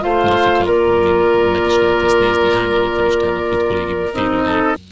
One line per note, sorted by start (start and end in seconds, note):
0.00 0.65 A3
0.00 4.11 F4
0.00 0.65 C5
0.00 0.66 F5
0.65 4.12 A#3
0.65 4.44 A#4
0.65 4.13 D5
4.12 4.76 C4
4.12 4.76 D#4
4.12 4.76 D#5
4.45 4.76 A4